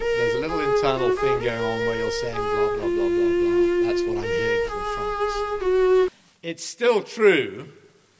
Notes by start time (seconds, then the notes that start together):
0.00 A#4
0.48 G#4
0.96 F#4
1.16 G#4
1.40 A#4
2.32 G#4
2.82 F4
4.22 A#4
4.68 G#4
5.60 F#4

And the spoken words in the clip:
there's a little internal thing going on where you're saying blah, blah, blah, blah, blah. That's what I'm hearing from the front. It's still true.